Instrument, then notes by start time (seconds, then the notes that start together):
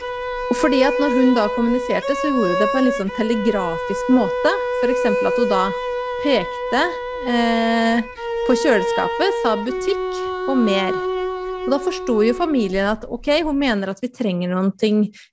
violin
0.00 B4
2.01 C#5
3.07 B4
8.15 A#4
9.67 F#4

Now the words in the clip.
Og fordi at når hun da kommuniserte, så gjorde hun det på en litt sånn telegrafisk måte. F.eks. at hun da pekte eh, på kjøleskapet, sa butikk og mer. Og da forsto jo familien at ok, hun mener at vi trenger noen ting